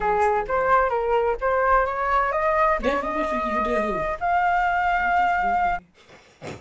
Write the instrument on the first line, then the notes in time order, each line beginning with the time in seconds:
flute
0.00 G#4
0.47 C5
0.89 A#4
1.40 C5
1.86 C#5
2.32 D#5
2.82 C#5
3.01 D#5
4.20 F5